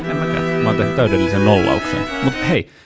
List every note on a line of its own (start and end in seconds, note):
0.00 1.02 E3
0.00 1.05 G4
0.00 1.04 E5
0.06 1.06 B3
1.04 1.32 E4
1.04 1.30 E4
1.04 1.55 B4
1.04 2.05 G#5
1.30 1.56 D#4
1.30 1.58 F#4
1.55 1.81 C#4
1.55 1.80 E4
1.55 2.32 E5
1.80 2.07 B3
1.80 2.06 D#4
2.05 2.32 A#3
2.05 2.32 C#4
2.05 2.55 F#5
2.32 2.55 C4
2.32 2.55 D#4
2.32 2.55 D#5